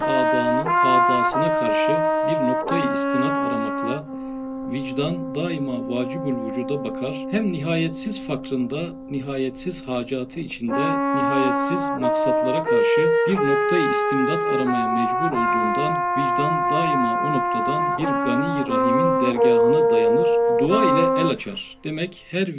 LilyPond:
\new Staff \with { instrumentName = "trombone" } { \time 4/4 \tempo 4 = 90 dis'4 f'4 dis'2 | cis'2 c'2~ | c'1~ | c'1 |
cis'2 dis'4 ais'4 | gis'2 fis'4 f'4~ | f'2. cis'4 | c'4 ais2 c'4 | }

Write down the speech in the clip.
adanın adasına karşı bir noktayı istinat aramakla vicdan daima vacibül vücuda bakar. Hem nihayetsiz fakrında, nihayetsiz hacatı içinde, nihayetsiz maksatlara karşı bir noktayı istimdat aramaya mecbur olduğundan vicdan daima o noktadan bir gani rahimin dergahına dayanır, dua ile el açar. Demek her